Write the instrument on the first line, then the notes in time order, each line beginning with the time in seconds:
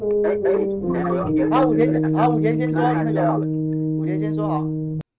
tuba
0.00 G#3
0.41 G3
0.82 F3
1.24 D#3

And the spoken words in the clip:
哎哎，好，武田，好，武田先说那个。武田先说好。